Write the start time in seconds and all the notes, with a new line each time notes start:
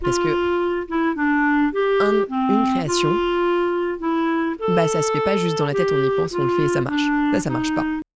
0.01 F4
0.88 E4
1.15 D4
1.72 G4
2.27 C4
2.85 F4
3.98 E4
4.58 A4
5.71 G4
6.31 F4
6.86 D4
7.46 D#4